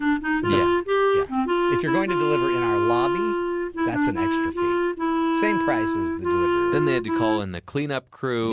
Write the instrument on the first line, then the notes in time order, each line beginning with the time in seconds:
clarinet
0.00 D4
0.21 D#4
0.42 F4
0.85 G4
1.28 C4
1.46 F4
1.84 E4
2.05 F4
3.74 E4
3.91 D4
4.12 E4
4.53 F4
4.97 E4
6.21 F4
7.04 E4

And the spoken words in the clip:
yeah. Yeah. If you're going to deliver in our lobby, that's an extra fee. Same price as the delivery room. Then they had to call in the cleanup crew.